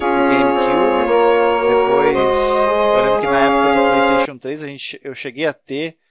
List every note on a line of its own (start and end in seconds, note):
0.00 0.54 C#4
0.00 1.60 F4
0.00 1.07 G#4
0.00 2.13 C#5
0.54 1.06 C4
1.06 2.13 A#3
1.06 2.12 A#4
1.60 2.66 F#4
2.12 3.22 G#3
2.12 3.19 C5
2.12 3.21 D#5
2.66 4.25 G#4
3.22 4.25 C#4
3.22 3.73 C#5
3.22 4.25 F5
3.73 4.25 C5